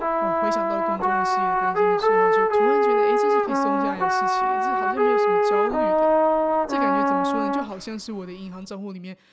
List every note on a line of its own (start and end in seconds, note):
0.00 0.99 E4
1.01 1.75 F#4
1.75 1.99 G#4
2.01 2.50 A4
2.50 3.47 G#4
3.47 3.97 C#4
4.00 4.96 F#4
4.96 5.70 G#4
5.72 6.68 D#4
6.68 7.67 C#4